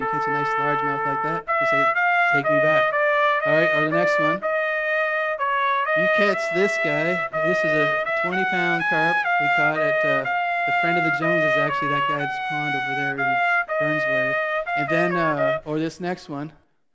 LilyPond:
\new Staff \with { instrumentName = "trumpet" } { \time 4/4 \tempo 4 = 123 a'2. e''4 | f''4 dis''4 d''4 dis''4 | d''4 dis''2 cis''4 | dis''4 e''2 dis''4~ |
dis''8 e''8 fis''4 gis''4 f''4 | dis''4 f''2 dis''4 | cis''4 fis''2 f''4 | dis''2 f''8 dis''8 cis''8 dis''8 | }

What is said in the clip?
You catch a nice largemouth like that, you say, Take me back. All right, or the next one. You catch this guy. This is a 20 pound carp we caught at uh, the friend of the Jones is actually that guy's pond over there in Burnsville area. And then, uh, or this next one.